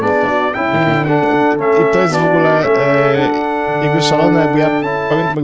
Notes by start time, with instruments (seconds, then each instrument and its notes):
0.00 tuba B3, trombone D4, horn G#4, trumpet D5
0.27 horn F#4
0.53 tuba C#4, trombone E4, horn E4, trumpet G5
1.04 tuba D4, trombone D4, horn A4, trumpet F#5
1.57 tuba A3, trombone C#4, trumpet E5
2.08 tuba B3, trombone D4, horn F#4, trumpet D5
2.60 tuba A3, trombone C#4, horn A4, trumpet E5
3.13 trombone D4, tuba D4, trumpet F#5
3.67 tuba D3
4.20 tuba D4
4.57 trumpet G5
4.82 tuba C#4, trombone E4, trumpet A5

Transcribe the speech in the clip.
No tak. Mm, mhm. I to jest w ogóle e, jakby szalone, bo ja pamiętam,